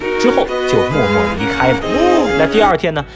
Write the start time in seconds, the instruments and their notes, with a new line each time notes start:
0.00 viola D#4, cello D#4, violin F#4 A#4
0.23 cello C#4
0.45 cello B3, viola F#4, violin B4 D#5
0.90 cello G#3, viola G#4, violin F5
1.36 cello A#3, viola C#4, violin A#4 F#5
1.81 cello C4, viola D#4, violin G#4 D#5
2.23 violin F5
2.29 viola C#4, cello C#4
2.50 viola D#4, violin F#5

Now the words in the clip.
之后就默默离开了。哦，那第二天呢？